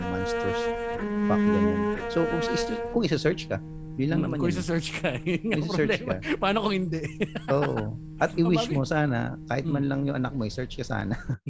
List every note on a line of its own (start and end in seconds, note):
0.00 0.98 A#3
0.99 1.98 G#3
1.99 2.95 A#3
2.95 10.32 D#3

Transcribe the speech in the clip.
monsters. Fuck dyan, man. So, kung, is- kung isa-search ka, yun lang Hmm, naman Kung yun. isa-search ka, yun Isa-search problema. ka. Paano kung hindi? Oo. At i-wish mo sana, kahit man Hmm. lang yung anak mo, i-search ka sana.